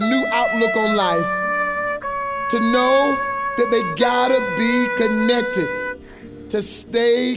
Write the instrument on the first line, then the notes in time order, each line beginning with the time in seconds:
trumpet
0.00 E5
1.00 D5
2.01 C#5
3.99 B4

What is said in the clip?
new outlook on life, to know that they gotta be connected, to stay